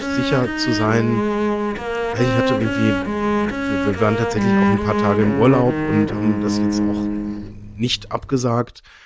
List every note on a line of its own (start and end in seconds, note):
0.00 0.43 C#4
0.44 0.88 D#4
0.89 1.75 G#3
1.76 2.17 A#3
2.17 2.60 C4
2.63 3.05 C#4
3.05 3.49 G#3
3.50 3.93 C#4
3.94 4.36 A#3
4.36 4.77 G3
4.77 5.21 G#3
5.26 5.65 C#3
5.65 6.08 D#3
6.11 7.41 G#2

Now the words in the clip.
sicher zu sein, weiß ich, ich hatte irgendwie, wir, wir waren tatsächlich auch ein paar Tage im Urlaub und haben das jetzt auch nicht abgesagt.